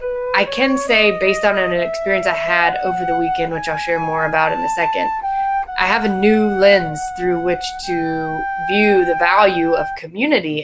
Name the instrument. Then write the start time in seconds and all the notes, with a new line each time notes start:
flute
0.00 B4
0.45 C#5
0.87 D#5
1.75 E5
2.60 F#5
3.49 G#5
4.34 A5
5.21 G5
5.66 F#5
7.82 G5